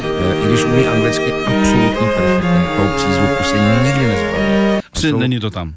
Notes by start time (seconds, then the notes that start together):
0.00 D#3 A#3 G4 D#5
1.44 G3 D#4 A#4
1.94 G#3 G#4 C5
2.16 F#3
2.41 F3 C#5 F5
2.67 D#3
2.90 C#3
3.39 C#4
3.62 C4
3.84 A#3 A#4
4.11 G#3
4.34 G3 D#5